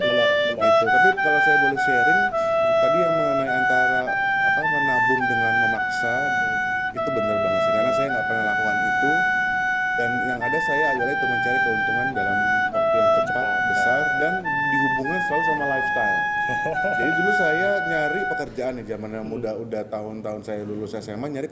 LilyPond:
\new Staff \with { instrumentName = "clarinet" } { \time 4/4 \tempo 4 = 104 d''4 e''8 fis''8 g''4 fis''4 | e''2 fis''4 g''4 | a''4 g''4 fis''2 | e''2 fis''2~ |
fis''2 a''4 g''4~ | g''4 fis''4 e''4 fis''4~ | fis''4 a''4 gis''8 a''8 gis''4~ | gis''4 fis''2. | }